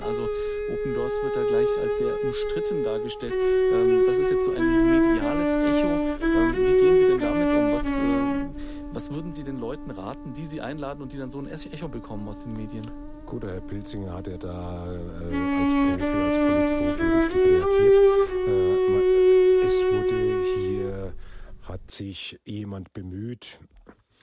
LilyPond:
\new Staff \with { instrumentName = "viola" } { \time 4/4 \tempo 4 = 92 gis'1~ | gis'4 fis'2 e'4 | d'4. e'8 fis'4 d'4 | cis'4 d'2.~ |
d'1~ | d'2.~ d'8 cis'8~ | cis'8 d'4. e'8 fis'8 g'4 | fis'1 | }